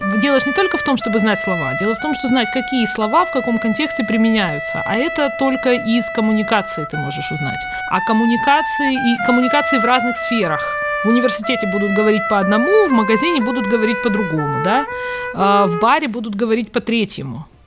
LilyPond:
\new Staff \with { instrumentName = "trumpet" } { \time 4/4 \tempo 4 = 121 d''2 e''2 | fis''2 e''2~ | e''1~ | e''2 fis''2 |
a''2 g''8 f''8 e''4 | f''8 e''8 d''2 e''4~ | e''4 d''4 c''4 b'4~ | b'4 a'4 b'4 gis'4 | }